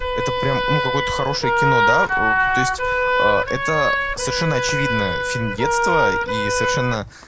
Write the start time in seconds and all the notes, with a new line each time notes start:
0.00 B4
1.41 A#4
2.07 F#4
2.78 B4
3.46 C#5
4.18 B4
5.58 A#4
6.27 B4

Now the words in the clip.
это прям, ну, какое-то хорошее кино, да? Э, то есть, э, это совершенно очевидно фильм детства, и совершенно